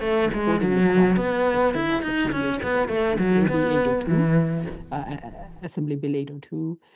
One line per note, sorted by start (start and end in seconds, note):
0.00 0.29 A3
0.33 0.60 G#3
0.60 1.16 F#3
1.16 1.74 B3
1.74 2.02 E4
2.02 2.31 D#4
2.31 2.60 C#4
2.62 2.88 B3
2.88 3.17 A3
3.18 3.47 F#3
3.47 4.05 B3
4.08 4.65 E3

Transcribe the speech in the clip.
reporting requirement that came up a few years ago. It's AB 802, uh, Assembly Bill 802.